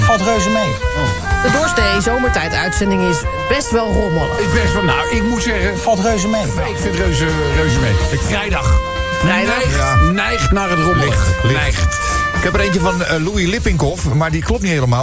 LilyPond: \new Staff \with { instrumentName = "oboe" } { \time 4/4 \tempo 4 = 148 d''8 c''4. b'4 g'4 | f'4 g'4 gis'4 ais'4 | c''4 ais'2.~ | ais'2. c''4 |
ais'1~ | ais'4 c''2. | d''4 e''4 d''4. c''8~ | c''4 d''2 c''8 ais'8 | }